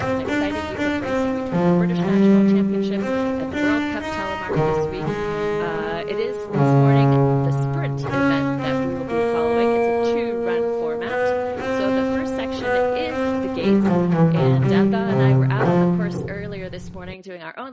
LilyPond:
\new Staff \with { instrumentName = "double bass" } { \time 4/4 \tempo 4 = 119 c'8 d'8 dis'8 d'8 c'4 f4 | g2 c'4 d'4 | dis'4 dis4 gis2~ | gis4 cis2. |
cis'4 c'4 ais2~ | ais2 b4 c'4~ | c'4 b4 c'4 g8 f8 | e8 c8 g4 c4 f4 | }